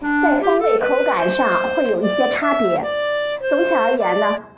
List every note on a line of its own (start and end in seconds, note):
0.01 0.41 D4
0.41 0.60 G4
0.60 0.80 A4
0.80 1.17 B4
1.17 1.97 C5
2.01 2.40 D5
2.40 2.80 E5
2.81 3.40 D5
3.40 3.99 C5
3.99 4.38 D5